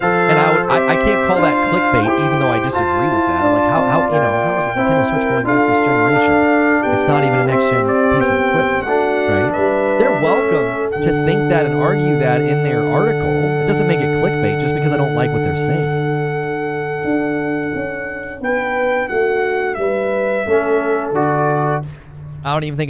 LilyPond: <<
  \new Staff \with { instrumentName = "trumpet" } { \time 4/4 \tempo 4 = 88 f''4 e''4 f''4 g''4 | a''2 g''2 | f''2 g''8 f''8 e''8 d''8 | g''4 fis''4 e''2 |
fis''1~ | fis''1~ | fis''2. g''4 | fis''4 e''2 d''4 | }
  \new Staff \with { instrumentName = "horn" } { \time 4/4 c''1~ | c''4 d''2 c''8 ais'8 | a'2 g'2~ | g'4 fis'4 b'4 a'4~ |
a'1~ | a'1~ | a'2. b'4 | fis'4 b'4 a'2 | }
  \new Staff \with { instrumentName = "trombone" } { \time 4/4 a'4 g'4 f'4 g'4 | f'2. e'4 | f'4 d'2 c'4~ | c'4 d'2 cis'4 |
d'1~ | d'1~ | d'1~ | d'2 cis'4 fis'4 | }
  \new Staff \with { instrumentName = "tuba" } { \time 4/4 f4 c'4 d'4 e'4 | f'8 e'8 d'8 c'8 ais4 c'4 | d'2 b4 c'4 | b4 a4 g4 a4 |
d1~ | d1~ | d4 d'4 cis'4 b4 | a4 g4 a4 d4 | }
>>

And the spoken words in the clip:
And I would I, I can't call that clickbait, even though I disagree with that. I'm like, how how you know, how is the Nintendo Switch holding back this generation? It's not even a next gen piece of equipment, right? They're welcome to think that and argue that in their article. It doesn't make it clickbait just because I don't like what they're saying. I don't even think